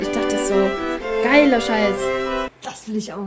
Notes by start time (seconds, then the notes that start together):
0.00 B3 D4 G4 D5
0.49 C4 E5
0.76 B3 E4
0.99 A3 A4 C5 F5
1.49 B3 G4 D5
1.95 C4 C5 E5
2.25 B4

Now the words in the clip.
Ich dachte so, geiler Scheiß. Das will ich auch.